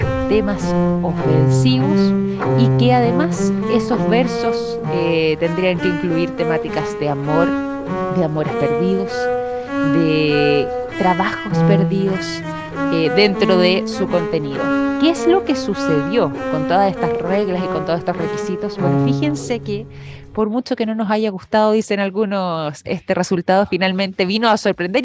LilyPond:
\new Staff \with { instrumentName = "double bass" } { \time 4/4 \tempo 4 = 99 c'4 f4 c4 g4 | c4 f8 g8 a8 f8 ais4 | dis4 dis'8 d'8 c'8 ais8 gis4 | cis'4 fis4 ais4 b4 |
cis'4 b4 e'4 e4 | e'8 dis'8 cis'8 b8 a4 c'16 gis8. | cis'4 ais8 c'8 cis'4 c'4 | ais8 gis8 fis4 gis4 cis4 | }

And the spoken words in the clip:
temas ofensivos y que además esos versos eh, tendrían que incluir temáticas de amor, de amores perdidos, de trabajos perdidos eh, dentro de su contenido. ¿Qué es lo que sucedió con todas estas reglas y con todos estos requisitos? Bueno, fíjense que por mucho que no nos haya gustado, dicen algunos, este resultado finalmente vino a sorprender